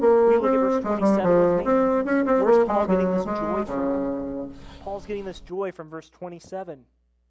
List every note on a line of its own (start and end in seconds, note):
0.00 0.41 A#3
0.41 0.82 C4
0.83 0.99 G#3
0.99 1.20 G3
1.22 1.63 F3
1.64 2.04 C4
2.04 2.25 C#4
2.25 2.45 C4
2.45 2.65 A#3
2.67 2.86 G#3
2.86 3.24 F#3
3.24 3.65 G#3
3.66 4.48 C#3